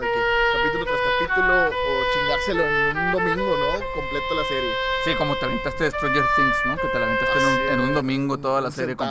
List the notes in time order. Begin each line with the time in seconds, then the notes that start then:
0.01 A#4
0.85 B4
1.28 F#4
1.70 B4
2.53 A4
2.94 G4
3.17 A4
3.36 B4
3.80 C5
5.92 D5
6.76 C5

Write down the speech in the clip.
De que capítulo tras capítulo o chingárselo en un domingo, ¿no? Completa la serie. Sí, como te aventaste de Stranger Things, ¿no? Que te la aventaste en un, en un domingo toda la serie sentado.